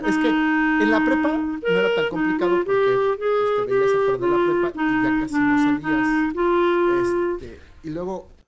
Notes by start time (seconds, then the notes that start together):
0.00 D#4
1.62 A#4
2.12 D#4
2.38 F4
2.65 G4
3.17 G#4
3.67 G4
4.18 F4
4.74 D#4
5.29 D4
5.80 D#4
6.34 F4